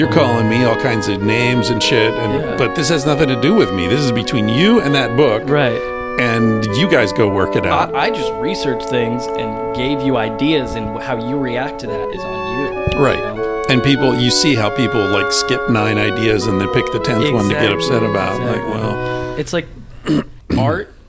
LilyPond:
<<
  \new Staff \with { instrumentName = "oboe" } { \time 4/4 \tempo 4 = 99 gis'2 ais'4 b'4 | cis''4 dis''2 cis''4~ | cis''4 d''2. | e''1~ |
e''1 | a''4 gis''4 fis''2 | f''2 fis''4 dis''4 | e''8 dis''8 cis''2 b'4 | }
  \new Staff \with { instrumentName = "saxophone" } { \time 4/4 dis'2 ais'4. gis'8 | fis'1~ | fis'2. b'4~ | b'4 a'2.~ |
a'2.~ a'8 b'8 | cis''4 d''4 cis''4 a'8 b'8 | cis''2. b'4~ | b'2~ b'8 ais'8 fis'4 | }
  \new Staff \with { instrumentName = "horn" } { \time 4/4 b2 dis'2 | cis'2 b4 cis'4~ | cis'4 b4. cis'8 d'4~ | d'4 cis'8 b16 cis'2~ cis'16~ |
cis'1 | fis'2 e'8 f'8 fis'4 | gis'2 fis'2 | e'8 fis'8 gis'4 fis'8. e'16 dis'4 | }
  \new Staff \with { instrumentName = "tuba" } { \time 4/4 gis,4 gis4 g4 gis4 | ais4 b2. | ais4 b4. a8 g8 fis8 | g8 e8 a2.~ |
a2.~ a8 gis8 | fis4 cis'8 gis8 a4 d'4 | cis'2 ais4 b8 ais8 | gis8 fis8 e4 fis4 b,4 | }
>>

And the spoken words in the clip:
You're calling me all kinds of names and shit. And Yeah. but this has nothing to do with me. This is between you and that book, right. and you guys go work it out. I just researched things and gave you ideas, and how you react to that is on you. Right. You know? And people, you see how people like skip nine ideas and then pick the tenth one to get upset about. exactly. Like, well, It's like art.